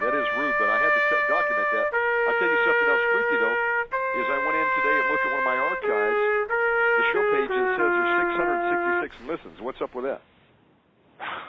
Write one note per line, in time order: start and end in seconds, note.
0.00 1.92 D5
1.92 3.87 A#4
3.92 5.83 C5
5.83 6.48 G#4
6.49 7.14 A#4
7.14 7.46 G#4
7.49 7.78 F#4
7.78 9.08 F4